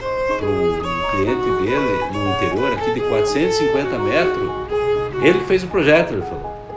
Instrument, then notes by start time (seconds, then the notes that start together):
violin
0.00 C5
0.41 G#4
0.83 C#5
1.26 F#4
1.66 B4
2.13 C#5
2.56 B4
2.79 A4
2.97 G#4
3.41 A4
3.83 F#4
4.68 G#4
5.12 F#4